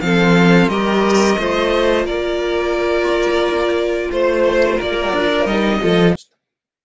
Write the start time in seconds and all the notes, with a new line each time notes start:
0.00 F3 C4 A4 F5
0.67 G3 G4 A#4 D#5
1.38 A3 F4 C5
2.05 A#3 A#4 D5
4.11 A3 C5
4.75 A#3 A#4 D5
5.12 D4
5.45 G3 D#4 D#5
5.81 F3 F4 A4